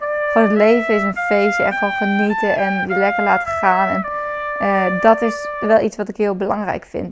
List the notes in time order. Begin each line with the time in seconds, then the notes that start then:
0.00 D5
0.55 E5
1.15 F5
1.71 G5
2.29 A5
2.58 G5
2.89 F5
3.45 E5
4.03 D5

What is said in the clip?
gewoon het leven is een feestje en gewoon genieten en je lekker laten gaan. En uh, dat is wel iets wat ik heel belangrijk vind.